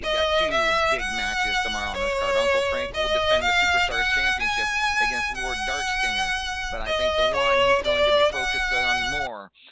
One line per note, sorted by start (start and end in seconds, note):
0.03 0.50 D#5
0.50 0.98 E5
0.98 1.94 F#5
1.94 2.91 C#5
2.94 3.41 D#5
3.41 3.90 F5
3.91 4.39 F#5
4.39 5.34 G#5
5.34 6.80 F#5
6.86 7.33 D#5
7.33 7.82 C#5
7.84 8.32 D5
8.32 9.27 F#5